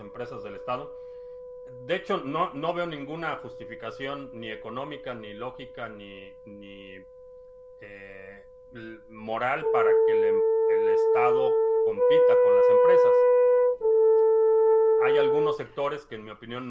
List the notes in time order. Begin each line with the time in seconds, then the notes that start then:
0.00 B4
9.62 A4
11.96 B4
13.80 A4